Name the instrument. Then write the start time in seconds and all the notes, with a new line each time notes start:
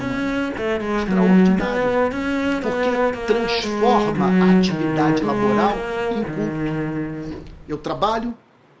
cello
0.00 C#4
0.57 A3
0.80 G#3
1.07 F#3
1.60 B3
2.11 C#4
2.62 B3
3.13 A#3
3.63 G#3
4.16 F#3
4.70 D#3
5.21 G#3
5.70 A#3
6.27 D#3